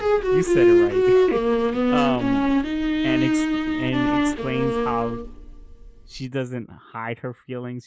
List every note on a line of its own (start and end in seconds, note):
0.00 0.22 G#4
0.22 0.44 F#4
0.46 0.90 F4
0.91 1.30 F#4
1.30 1.73 A#3
1.73 2.16 B3
2.20 2.63 C#4
2.63 3.92 D#4
3.92 4.35 D4
4.37 5.24 A#3